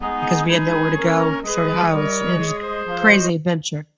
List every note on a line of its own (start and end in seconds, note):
0.00 0.96 G#3
0.00 0.47 B3
0.00 0.47 D#4
0.00 0.48 G#4
0.47 0.95 D#4
0.47 1.18 G#4
0.47 0.94 B4
0.94 1.42 A#3
0.94 1.43 C#4
0.94 1.41 C#5
1.18 1.41 A#4
1.41 1.90 G#3
1.41 1.91 G#4
1.41 1.88 B4
1.41 2.84 D#5
1.88 2.37 G3
1.88 2.36 A#4
1.88 2.60 C#5
2.36 2.85 G#3
2.36 3.07 G#4
2.62 3.29 C5
2.85 3.29 F3
2.85 3.11 F5
3.09 3.29 F#4
3.09 3.29 D#5